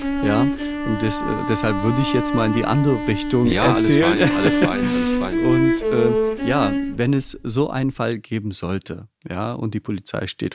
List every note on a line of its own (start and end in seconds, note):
0.00 0.56 C#4
0.58 3.61 D4
3.61 4.16 E4
4.17 4.71 D4
4.71 5.27 B3
5.31 5.81 E4
5.81 6.36 A3
6.38 6.93 C#4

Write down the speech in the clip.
Ja, und des, äh, deshalb würde ich jetzt mal in die andere Richtung Ja, alles erzählen. fein, alles fein, alles fein. Und äh, ja, wenn es so einen Fall geben sollte, ja, und die Polizei steht